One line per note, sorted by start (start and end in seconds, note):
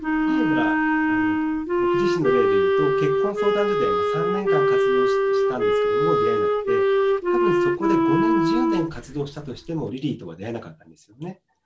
0.00 1.66 D#4
1.66 2.21 F4
2.21 3.32 G4
3.33 4.43 G#4
4.43 5.55 G4
5.56 6.64 G#4
6.64 7.19 G4
7.22 7.77 F4
7.78 8.89 E4